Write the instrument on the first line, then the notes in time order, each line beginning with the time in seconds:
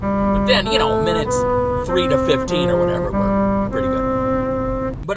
bassoon
0.01 G3
0.64 A3
1.24 B3
1.87 C4
2.47 F3
3.12 G3
3.70 C4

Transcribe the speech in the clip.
But then, you know, minutes 3 to 15 or whatever were pretty good. But